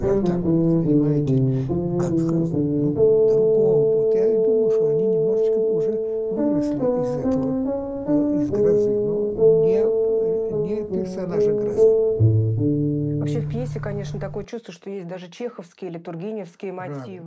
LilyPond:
\new Staff \with { instrumentName = "tuba" } { \time 4/4 \tempo 4 = 143 g8 f8 e4 d4 c4 | f4 e4 d4 a4~ | a1~ | a2.~ a16 d'8.~ |
d'16 b4 c'4 cis'4 d'8.~ | d'16 gis2 a4.~ a16~ | a4 gis4 fis4 gis4 | a4 a,4 d2 | }